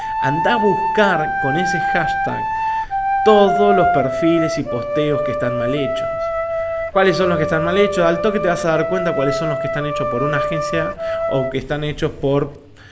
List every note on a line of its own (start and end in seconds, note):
0.00 1.12 A5
1.12 2.27 G5
2.27 2.85 A5
2.90 3.46 G5
3.46 4.01 F5
4.01 4.59 E5
4.64 5.75 D5
5.75 6.91 E5
6.92 8.65 D5
8.66 9.78 E5
9.78 10.94 D5
10.96 11.54 E5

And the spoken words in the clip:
Anda a buscar con ese hashtag todos los perfiles y posteos que están mal hechos. ¿Cuáles son los que están mal hechos? Al toque te vas a dar cuenta cuáles son los que están hechos por una agencia o que están hechos por